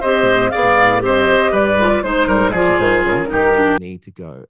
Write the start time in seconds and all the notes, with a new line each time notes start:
0.00 C4 G4 C5 D#5
0.50 B3 G#4 D5 F5
0.99 C4 G4 C5
1.06 D#5
1.51 G3 B4 D5
1.79 F4
2.02 G#3 D#4 C5
2.27 G3 A#4
2.51 F3 F4 G#4 D5
2.79 D#3 C5
3.04 C#3 A#4
3.26 D#4 G4
3.32 D#3
3.54 D4